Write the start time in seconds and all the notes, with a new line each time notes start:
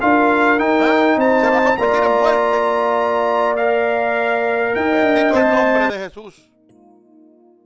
0.00 D4 F4 A#4 F5
0.58 D#4 G5
1.16 C4 C5 A5
1.77 A#3 F4 D5 A#5
3.56 A#4 F5
4.74 D#4 D#5 G5
5.02 D4
5.33 C4 C5 A5